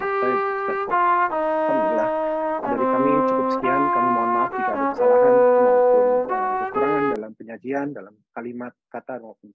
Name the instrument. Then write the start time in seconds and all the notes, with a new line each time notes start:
trombone
0.00 G4
0.90 F4
1.30 D#4
2.65 C#4
2.76 C4
3.63 F4
4.51 F#4
4.73 C#4
4.97 B3
6.28 F#4
6.74 G#4